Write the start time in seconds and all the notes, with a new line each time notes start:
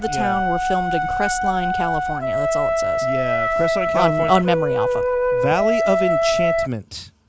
0.00 F#5
2.20 E5
4.44 B4
5.55 E5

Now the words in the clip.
the Yeah. town were filmed in Crestline, California. That's all it says. Yeah, Crestline, on, California. on Memory Alpha. Valley of Enchantment.